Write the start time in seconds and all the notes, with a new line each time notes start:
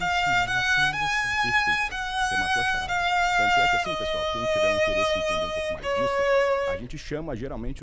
0.00 F5
0.47 F#5
0.92 G#5
1.91 F#5
2.88 F5
3.84 D#5
5.82 C#5